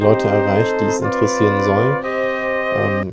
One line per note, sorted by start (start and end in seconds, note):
0.00 3.03 C4
0.00 1.01 D#4
0.00 0.50 G4
0.00 1.01 C5
0.52 1.02 A4
1.01 2.02 F4
1.01 2.02 B4
1.01 2.03 D5
2.02 3.03 G4
2.02 3.03 C5
2.02 3.03 D#5